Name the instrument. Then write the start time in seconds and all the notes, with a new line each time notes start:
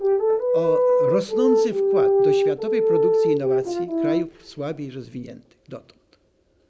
horn
0.00 G4
0.19 A4
0.39 B4
1.28 A4
1.71 G4
2.58 A4
3.42 G4
3.65 F4
3.87 E4